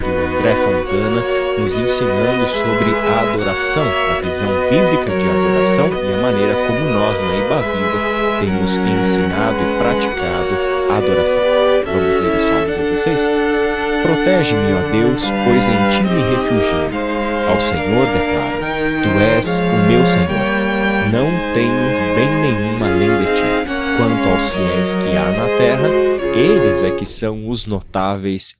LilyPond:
<<
  \new Staff \with { instrumentName = "violin" } { \time 4/4 \tempo 4 = 71 b'4 cis''4 dis''4 e''4 | fis''8 e''8 dis''4 cis''4 dis''4~ | dis''4 e''4 fis''2~ | fis''4 d''4 e''4 fis''4~ |
fis''2 f''4 dis''4 | f''2 g''4 f''4 | g''4 gis''2 f''4 | fis''8 f''8 dis''2 cis''4 | }
  \new Staff \with { instrumentName = "violin" } { \time 4/4 fis'2 b'2 | cis''4 b'4 ais'4 b'4~ | b'2 ais'4 b'4 | cis''4 b'4 a'2~ |
a'2 b'4 g'4 | c''4 ais'4. c''8 cis''4~ | cis''4 c''2 gis'4 | cis''2 c''4 gis'4 | }
  \new Staff \with { instrumentName = "viola" } { \time 4/4 dis'4 fis'2 gis'4 | fis'1~ | fis'4 gis'4 cis'2 | fis'4. g'8 fis'8 e'8 d'4~ |
d'2. dis'4~ | dis'4 d'4 dis'4 gis4 | ais4 dis'2 f'8 dis'8 | cis'4 ais'4 gis'8 fis'8 f'4 | }
  \new Staff \with { instrumentName = "cello" } { \time 4/4 b4 ais4 b4 gis4 | ais4 b4 fis4 b4 | ais4 gis4 fis4 gis4 | ais4 b4 cis'4 d'4~ |
d'4 d4 g4 c'8 ais8 | gis4 ais4 dis4 f4 | g4 gis2 cis'8 c'8 | ais8 gis8 fis4 gis4 cis4 | }
>>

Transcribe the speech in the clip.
do André Fontana nos ensinando sobre a adoração, a visão bíblica de adoração e a maneira como nós na Iba Viva temos ensinado e praticado a adoração. Vamos ler o Salmo 16? Protege-me, ó Deus, pois em ti me refugio. Ao Senhor declaro: Tu és o meu Senhor não tenho bem nenhum além de ti. Quanto aos fiéis que há na terra, eles é que são os notáveis